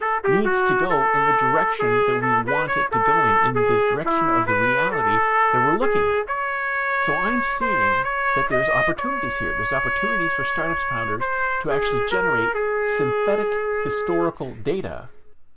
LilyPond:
\new Staff \with { instrumentName = "trumpet" } { \time 4/4 \tempo 4 = 134 a'8 g'8 fis'4 a'2 | gis'4 a'8 b'8 cis''8 a'4. | gis'4 e'4 b'4 a'4~ | a'4 gis'4 cis''2~ |
cis''4 c''4 cis''4 dis''4 | cis''1~ | cis''4 c''4 gis'4 ais'4 | gis'1 | }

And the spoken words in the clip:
needs to go in the direction that we want it to go in, in the direction of the reality that we're looking at. So I'm seeing that there's opportunities here. There's opportunities for startups founders to actually generate synthetic historical data